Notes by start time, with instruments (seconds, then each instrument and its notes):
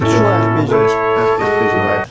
0.00 tuba A2, trombone C#4, horn E4, trumpet A4
0.67 tuba A3, trombone E4, horn A4, trumpet C#5
1.37 tuba G#3, trombone F#4, trumpet D#5
1.71 tuba F#3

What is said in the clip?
que les éléments de RPG. RPG. Ouais. ouais.